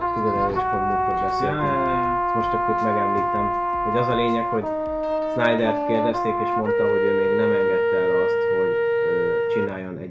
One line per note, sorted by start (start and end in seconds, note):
0.00 0.51 F4
0.55 1.56 F#4
1.57 4.61 F4
4.61 5.62 D#4
5.62 6.12 D4
6.12 6.63 F4
6.65 9.69 A#4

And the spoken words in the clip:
Tudod, erről is pont múltkor beszéltünk. ja, ja, ja. Ezt most csak itt megemlítem, hogy az a lényeg, hogy Snyder-t kérdezték és mondta, hogy ő még nem engedte el azt, hogy ö, csináljon egy